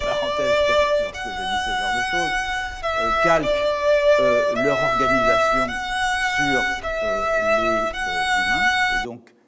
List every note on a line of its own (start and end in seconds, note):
0.00 1.12 D5
1.14 2.82 F#5
2.82 3.39 E5
3.42 4.55 D5
4.55 5.68 E5
5.68 6.81 F#5
6.83 7.93 E5
7.93 9.05 F#5